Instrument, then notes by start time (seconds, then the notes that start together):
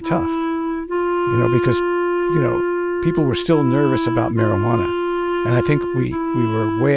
clarinet
0.00 E4
0.87 F4
3.47 E4
4.33 F4
6.08 E4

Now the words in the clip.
tough, you know, because, you know, people were still nervous about marijuana. And I think we, we were way